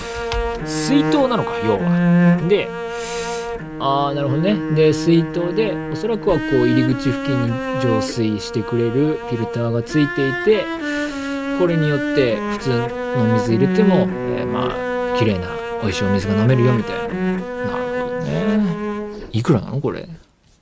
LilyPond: \new Staff \with { instrumentName = "cello" } { \time 4/4 \tempo 4 = 100 ais4 dis4 ais4 f4 | ais2 dis2~ | dis2~ dis8 dis'4 cis'8~ | cis'8 c'4 ais2~ ais8~ |
ais8 f'4 e'8 d'8 cis'4 d'8~ | d'8 gis8 ais8 b4 fis4 b,8~ | b,8 b4 ais4 b8 a8 gis8 | ais8 fis8 b4. a8 gis4 | }